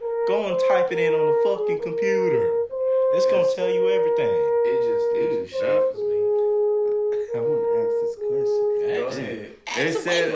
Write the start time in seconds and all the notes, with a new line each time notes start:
0.00 A#4
0.46 C5
0.89 A#4
1.55 G#4
1.80 A#4
2.69 C5
3.58 A#4
5.51 C5
5.94 G#4
7.28 A#4
8.17 G#4